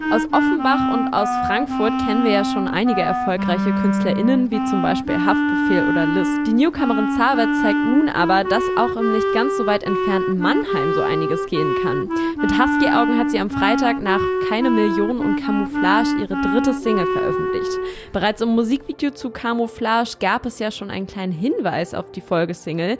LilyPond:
\new Staff \with { instrumentName = "clarinet" } { \time 4/4 \tempo 4 = 107 dis'8 d'8 c'4 b4 c'4~ | c'4 b4 g2 | c'4 d'2. | cis'4 d'4. e'8 fis'4 |
g'4. fis'4 d'8 g'4~ | g'8 fis'4 e'8 d'2 | cis'4 fis'4 e'4 d'8 cis'8 | d'4 cis'4 fis'2 | }